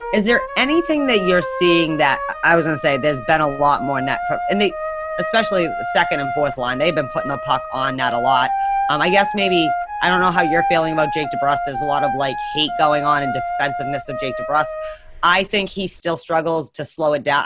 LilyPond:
\new Staff \with { instrumentName = "flute" } { \time 4/4 \tempo 4 = 128 ais'8 c''8 cis''4 dis''4 c''4 | cis''4 dis''2. | f''2 dis''2 | f''2 dis''2~ |
dis''4 f''4 g''4 gis''4 | f''4 gis''4 g''4 gis''4 | f''4 g''4 gis''4 f''4~ | f''2 dis''2 | }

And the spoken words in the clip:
is there anything that you're seeing that i was going to say there's been a lot more net from and they especially the second and fourth line they've been putting the puck on net a lot um i guess maybe i don't know how you're feeling about jake DeBrusk. there's a lot of like hate going on and defensiveness of jake DeBrusk. I think he still struggles to slow it down.